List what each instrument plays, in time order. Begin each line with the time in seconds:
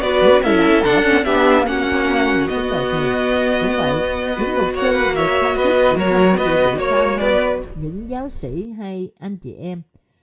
0.00 cello B3, viola F#4, violin B4 D5
0.42 cello C#4, viola E4, violin A4 E5
0.83 viola D4, cello D4, violin F#5
1.03 viola C#4
1.24 cello B3, viola D4, violin G4 E5
1.66 cello A#3, viola C#4, violin F#4 F#5
2.47 viola B3, cello B3, violin D#5
4.32 viola F#4, violin B4
4.74 cello A#3, violin C#5 F#5
4.93 violin B4
5.15 violin C#5 E5
5.55 cello B3, violin B4 D#5
5.95 cello F#3, violin A#4 C#5
6.37 cello B3, violin B4 D#5
6.77 cello A#3, violin C#5
7.18 cello B3, violin B4 D5